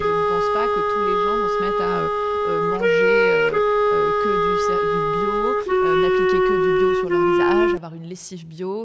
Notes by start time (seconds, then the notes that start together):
0.00 G#4
2.80 A#4
3.51 G#4
5.66 F#4
7.07 F4